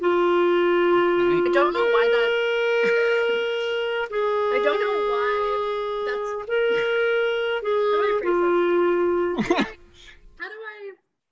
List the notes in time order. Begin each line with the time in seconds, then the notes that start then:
0.00 F4
1.74 A#4
4.09 G#4
6.47 A#4
7.62 G#4
8.22 F4